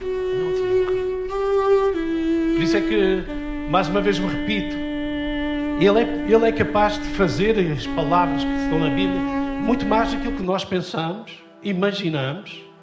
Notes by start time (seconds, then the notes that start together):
0.01 F#4
1.29 G4
1.94 E4
3.26 D4
7.82 C#4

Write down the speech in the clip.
não tinha morrido. Por isso é que, mais uma vez me repito, ele é, ele é capaz de fazer as palavras que estão na Bíblia muito mais do que nós pensamos, imaginamos,